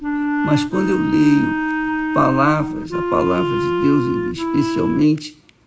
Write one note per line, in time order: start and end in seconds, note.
0.00 0.69 D4
0.69 2.86 D#4
2.89 4.34 F4
4.35 5.03 E4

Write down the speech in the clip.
mas quando eu leio palavras, a palavra de Deus, especialmente